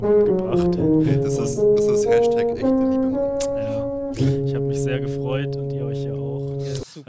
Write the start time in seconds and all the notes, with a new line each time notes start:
0.02 G#3
0.27 F#3
0.51 F3
0.79 D#3
1.06 C#3
1.56 G#3
2.05 A#3
2.61 C4
3.12 C#4
4.19 C#3